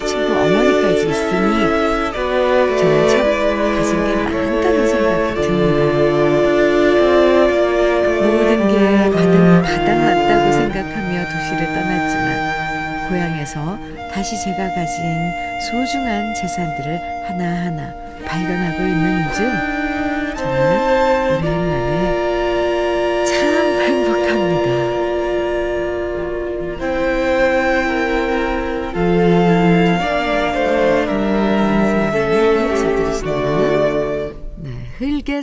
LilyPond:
<<
  \new Staff \with { instrumentName = "violin" } { \time 4/4 \tempo 4 = 56 d''4 e''4 d''2 | cis''4 d''2.~ | d''8 dis''8 f''4 g''2~ | g''4 f''2.~ |
f''4 g''2 a''4 | ais''1~ | ais''4 g''2 f''4~ | f''4 e''2 d''4 | }
  \new Staff \with { instrumentName = "violin" } { \time 4/4 a'2 b'2 | a'2. ais'4~ | ais'1~ | ais'1~ |
ais'2. c''4 | d''1~ | d''4 c''4 ais'4 a'4 | d''8 c''8 ais'4 a'8 g'8 fis'4 | }
  \new Staff \with { instrumentName = "viola" } { \time 4/4 fis'4 e'4 fis'4 e'4~ | e'4 f'2. | g'4 f'4 dis'2~ | dis'4 d'2.~ |
d'4 dis'2. | f'1~ | f'4 e'2 f'8 e'8 | d'2 cis'4 a4 | }
  \new Staff \with { instrumentName = "cello" } { \time 4/4 d'4 cis'4 b8 a8 gis4 | a4 d4 d'8 c'8 ais8 a8 | g8 f8 dis8 d8 dis2~ | dis4 ais2.~ |
ais4 dis'4 d'4 c'4 | ais1~ | ais4 c'2 f4 | ais8 a8 g4 a4 d4 | }
>>